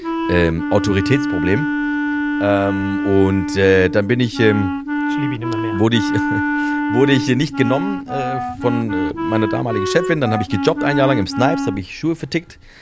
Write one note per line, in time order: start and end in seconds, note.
0.00 0.54 E4
0.55 4.30 D4
4.31 4.83 C#4
4.83 5.37 D4
5.39 5.89 E4
5.89 7.48 D4
7.48 8.02 C#4
8.05 8.57 B3
8.57 8.83 C#4
8.85 9.11 D4
9.13 9.65 E4
9.65 10.18 F#4
10.19 10.45 B3
10.46 10.72 C#4
10.72 11.26 D4
11.26 11.80 C#4